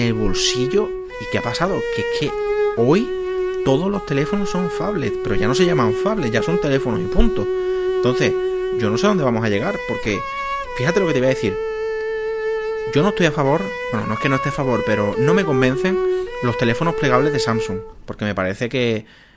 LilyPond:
\new Staff \with { instrumentName = "viola" } { \time 4/4 \tempo 4 = 107 fis'2 b'4 ais'4 | gis'4 fis'2 gis'4~ | gis'4 fis'2 gis'4 | fis'1~ |
fis'4 b'4 cis''4 b'4 | a'1 | b'4 cis''4 b'4 a'8 g'8 | fis'4 b'4 a'2 | }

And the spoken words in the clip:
el bolsillo. ¿Y qué ha pasado? Que es que hoy todos los teléfonos son phablet, pero ya no se llaman phablet, ya son teléfonos y punto. Entonces, yo no sé dónde vamos a llegar, porque fíjate lo que te voy a decir. Yo no estoy a favor, bueno, no es que no esté a favor, pero no me convencen los teléfonos plegables de Samsung, porque me parece que